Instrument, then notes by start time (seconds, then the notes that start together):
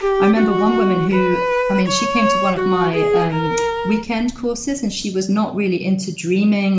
violin
0.00 G4
0.36 F#4
1.11 B4
1.86 C#5
2.55 F#4
2.93 G#4
3.31 A#4